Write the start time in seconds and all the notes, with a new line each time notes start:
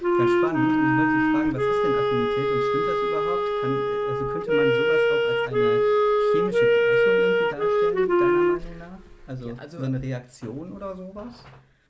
0.00 F4
0.50 D#4
1.54 G#4
4.46 A#4
5.51 G#4
6.51 A#4
7.56 G#4
7.93 F#4
8.07 F4